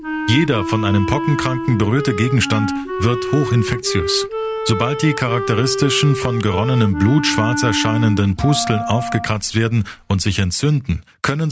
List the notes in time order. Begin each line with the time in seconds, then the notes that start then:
0.00 D#4
0.49 E4
1.91 G#4
2.38 C#4
2.85 F#4
3.82 G4
4.29 A4
5.26 G4
6.44 A4
6.90 D4
8.36 A#3